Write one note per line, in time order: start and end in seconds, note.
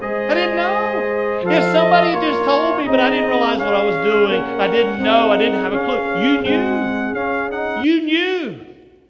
0.00 1.41 G#3
0.00 1.44 G#4
0.00 2.11 C5
0.00 1.43 D#5
1.41 2.12 F3
1.41 2.12 A4
1.41 1.78 F5
1.78 2.13 D#5
2.11 2.83 A#3
2.11 2.84 F4
2.11 2.82 A#4
2.11 2.84 C#5
2.85 3.57 C4
2.85 3.56 D#4
2.85 4.26 G#4
2.85 3.56 D#5
3.57 4.28 C#4
3.57 5.00 C#4
3.57 4.30 F5
4.26 4.97 A#3
4.26 4.98 A#4
4.26 5.72 F#5
4.97 5.69 C4
4.97 5.71 D#4
4.97 7.84 G#4
5.71 6.42 C#4
5.71 6.44 F5
6.43 7.15 G#3
6.43 7.12 C4
6.43 7.14 F#5
7.12 7.83 C#4
7.12 7.51 C#4
7.12 7.50 F5
7.51 7.84 D#4
7.51 7.84 F#5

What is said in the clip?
I didn't know. If somebody had just told me, but I didn't realize what I was doing, I didn't know, I didn't have a clue. You knew. You knew.